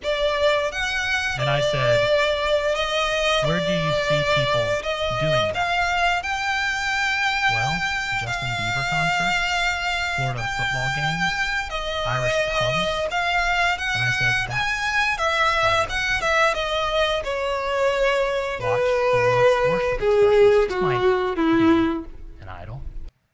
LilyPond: \new Staff \with { instrumentName = "violin" } { \time 4/4 \tempo 4 = 87 d''4 fis''4 d''2 | dis''4 d''2 dis''4 | f''4 g''2. | f''2. g''4~ |
g''4 dis''2 f''4 | fis''4 gis''4 e''4 fis''8 e''8 | dis''4 cis''2 b'4~ | b'4 gis'4 fis'4 e'4 | }